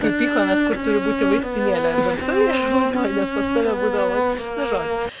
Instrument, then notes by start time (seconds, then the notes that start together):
cello
0.00 D4
0.75 C#4
1.42 B3
2.21 C4
2.94 C#4
3.64 B3
4.37 A#3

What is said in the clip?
kai pykomės, kur turi būti vaistinėlė, ar virtuvė, ar vonioje, nes pas tave būdavo, na žodžiu.